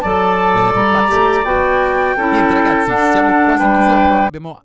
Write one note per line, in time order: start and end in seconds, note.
0.00 0.74 F#3
0.00 1.08 A4
0.00 2.16 D5
0.00 0.71 A5
0.74 1.09 G3
0.74 1.44 A#5
1.08 1.44 A3
1.08 1.43 G4
1.44 2.15 B3
1.44 2.16 F#4
1.44 2.87 G5
2.16 2.86 C#4
2.16 2.86 E4
2.16 3.59 A4
2.86 4.29 D4
2.86 3.58 D4
2.86 3.58 F#5
3.58 4.30 G3
3.58 4.30 B4
3.58 4.30 G5